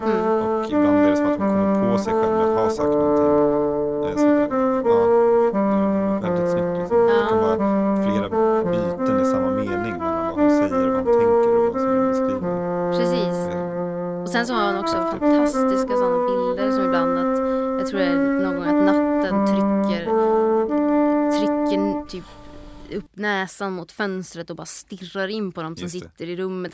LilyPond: \new Staff \with { instrumentName = "bassoon" } { \time 4/4 \tempo 4 = 87 a4 d'4 g4 a4 | d2 d'8 c'8 ais4 | g4 f4 ais8 a8 g4 | a8 f8 c'4 f'8 e'8 d'8 c'8 |
ais4 c'4 f2~ | f4 f'8 e'8 d'8 c'8 b4 | c'2 cis'4 d'4 | g4 a4 d'2 | }